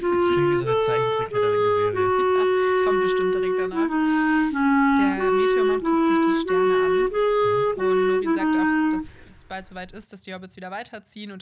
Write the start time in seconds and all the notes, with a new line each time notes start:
0.00 F4
0.63 A4
1.31 G#4
1.92 F#4
3.72 E4
3.88 D#4
4.50 C#4
5.16 F#4
5.81 E4
6.44 F#4
7.10 G#4
7.76 F#4
8.23 E4
8.36 D#4